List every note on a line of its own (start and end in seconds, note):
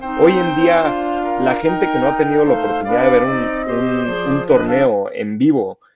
0.00 0.81 C4
0.00 0.79 D#4
0.00 1.22 C5
0.00 0.81 G5
0.79 1.62 D4
0.79 1.60 F4
0.79 1.64 F5
1.23 2.44 A#4
1.64 2.84 D#4
1.64 2.44 D#4
1.64 2.45 G5
2.44 2.85 A3
2.44 2.84 C5
2.44 3.25 F5
2.84 3.24 B3
2.84 3.24 D4
2.84 3.65 D5
3.24 4.05 C4
3.24 3.66 D#4
3.24 4.04 D#5
3.66 4.06 G4
3.66 4.47 C5
4.04 4.87 F3
4.04 4.48 G#4
4.04 4.45 D5
4.47 4.87 D4
4.47 4.67 B4
4.47 4.67 D#5
4.67 4.87 A4
4.67 4.87 F5